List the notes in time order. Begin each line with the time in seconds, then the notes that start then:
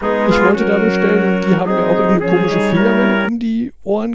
0.01 G#3 B3 D#4 G#4
0.30 F4
0.51 F#3 C#4 F#4 A#4
1.65 C4 D#4 G#4
2.19 F3 C#4 G#4 C#5
2.48 G3 D#4
2.75 E4 A#4